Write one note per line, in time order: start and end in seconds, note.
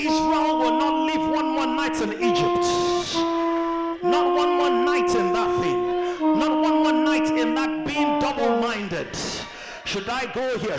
0.00 2.16 D#4
2.16 3.03 F4
3.08 3.96 E4
3.98 6.15 F4
6.15 7.90 D#4
7.90 8.34 D4
8.34 8.77 A#3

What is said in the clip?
Israel will not live one more night in Egypt. Not one more night in that thing. Not one more night in that being double minded. Should I go here?